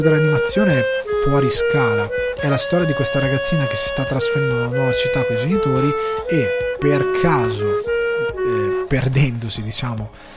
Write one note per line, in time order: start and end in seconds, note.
0.00 0.52 A#4
0.52 1.04 C5
1.05 1.55 G#4
1.55 2.07 A#4
2.08 2.35 B4
2.37 2.48 C#5
2.48 2.59 D#5
2.59 4.15 C#5
4.17 4.69 A#4
4.70 5.48 B4
5.49 6.24 A4
6.24 6.77 B4
6.78 7.56 F#4
7.56 7.82 G#4
7.83 8.34 A#4
8.34 8.86 F#4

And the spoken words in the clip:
dell'animazione è fuori scala. È la storia di questa ragazzina che si sta trasferendo in una nuova città con i genitori e per caso, eh, perdendosi, diciamo,